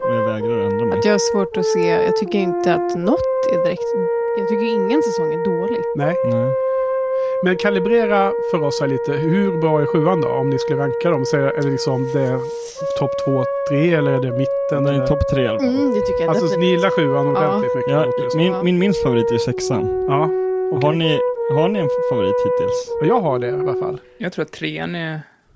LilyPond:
\new Staff \with { instrumentName = "horn" } { \time 4/4 \tempo 4 = 80 c''8 ais'4. a'4 f'4 | c''4 ais'2. | c''2 ais'2~ | ais'1~ |
ais'4 cis''4. b'8 cis''4~ | cis''4 b'2.~ | b'4 ais'4 fis'2 | b'8 ais'8 b'4. ais'8 fis'4 | }